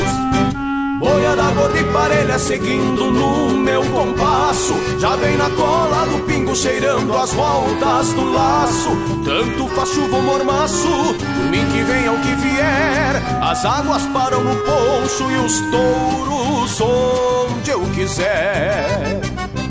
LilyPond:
\new Staff \with { instrumentName = "clarinet" } { \time 4/4 \tempo 4 = 118 c'4 cis'4 fis'4 gis'4~ | gis'4 fis'2.~ | fis'1~ | fis'2. e'4~ |
e'2. fis'4~ | fis'4 f'4 cis'2~ | cis'2 b4 cis'4 | gis'2 dis'2 | }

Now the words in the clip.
Boia da gorda e parelha seguindo no meu compasso. Já vem na cola do pingo cheirando as voltas do laço. Tanto faz chuva ou mormaço, por mim que venha o que vier. As águas param no poncho e os touros onde eu quiser.